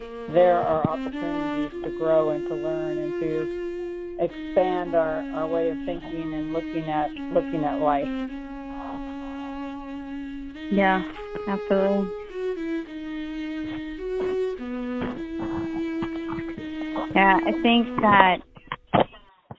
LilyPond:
\new Staff \with { instrumentName = "viola" } { \time 4/4 \tempo 4 = 105 ais4. c'8 d'4 f'4~ | f'2.~ f'8 dis'8~ | dis'8 cis'2 dis'4.~ | dis'8 cis'4. c'8 cis'4.~ |
cis'2~ cis'8 dis'4 gis'8~ | gis'4. fis'8 e'8 dis'4.~ | dis'8 fis'4 b4 e'4.~ | e'4 dis'4 e'4 b4 | }